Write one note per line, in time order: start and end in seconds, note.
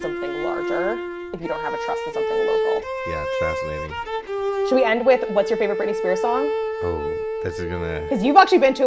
0.00 1.39 F4
1.43 2.13 A#4
2.13 2.82 A4
2.82 3.88 C5
3.89 4.05 A#4
4.05 4.23 A4
4.26 4.94 G4
4.94 8.81 A4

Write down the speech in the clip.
something larger if you don't have a trust in something local. yeah it's fascinating Should we end with what's your favorite Britney Spears song? oh this is gonna Because you've actually been to